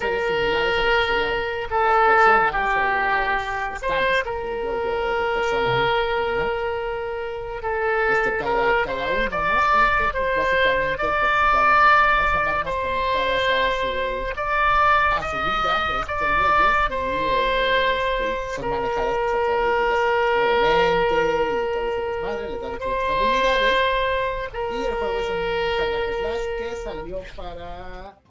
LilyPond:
\new Staff \with { instrumentName = "oboe" } { \time 4/4 \tempo 4 = 71 ais'2 a'4 g'4~ | g'8 c''8 ais'2.~ | ais'4 a'4 ais'8 c''8 d''4 | c''4 d''2 c''4~ |
c''4 d''4 dis''4 d''4 | c''2 ais'2~ | ais'2. c''4~ | c''4 ais'2. | }